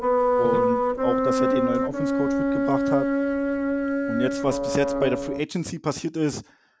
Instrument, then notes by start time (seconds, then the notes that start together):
bassoon
0.00 B3
0.96 C4
1.91 C#4
4.47 C#3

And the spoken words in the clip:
Mhm. Und mhm. auch, dass er den neuen Offense Coach mitgebracht hat. Und jetzt, was bis jetzt bei der Free Agency passiert ist,